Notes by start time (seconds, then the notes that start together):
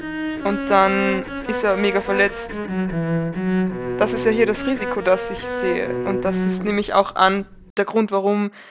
0.00 D#4
0.39 C#4
0.81 C4
1.27 C#4
1.44 B3
1.64 A#3
2.05 B3
2.28 A#3
2.51 G#3
2.68 F#3
2.91 E3
3.35 F#3
3.70 B2
4.55 C#4
4.77 B3
4.98 A#3
5.40 B3
5.82 B2
6.24 F#3